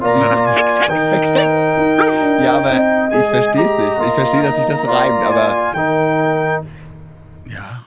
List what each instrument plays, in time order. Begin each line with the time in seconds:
0.00 tuba A#3, trombone F4, horn D5, trumpet A#5
0.45 trumpet G#5
0.87 tuba D#3, trombone D#4, horn A#4, trumpet G5
1.76 tuba D#4
2.20 tuba D4
2.68 tuba C4, horn D#5
3.10 tuba G#3, trombone G#4, trumpet G#5
3.55 trombone G4, trumpet A#5
3.97 tuba A#3, trombone F4
4.44 trombone D#4
4.84 trombone F4, horn D5
5.31 trumpet G#5
5.72 tuba D#3, trombone D#4, horn A#4, trumpet G5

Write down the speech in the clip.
ist wie Hex, Hex. Hex, Hex. ja, aber ich verstehe es nicht. Ich verstehe, dass sich das reimt, aber Ja.